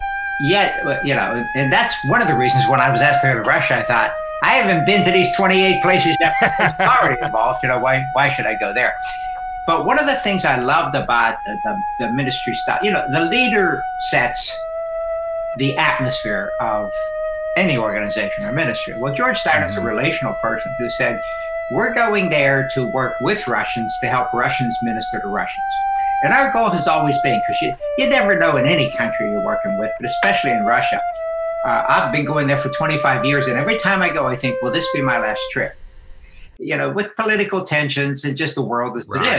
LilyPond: \new Staff \with { instrumentName = "flute" } { \time 4/4 \tempo 4 = 54 g''4 gis''4 g''8 f''8 dis''4 | f''4 g''4 fis''2~ | fis''2 gis''4 fis''4~ | fis''4 e''4 dis''2~ |
dis''4 e''2.~ | e''4 fis''2 g''4 | f''4 d''4 e''4 f''4 | e''4 d''2 c''4 | }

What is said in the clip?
yet, you know, and that's one of the reasons when I was asked to go to Russia, I thought, I haven't been to these 28 places already involved. You know, why, why should I go there? But one of the things I loved about the, the, the ministry style, you know, the leader sets the atmosphere of any organization or ministry. Well, George Steiner's mm-hmm. a relational person who said, we're going there to work with Russians to help Russians minister to Russians. And our goal has always been, because you, you never know in any country you're working with, but especially in Russia, uh, I've been going there for 25 years, and every time I go, I think, will this be my last trip? You know, with political tensions and just the world as right.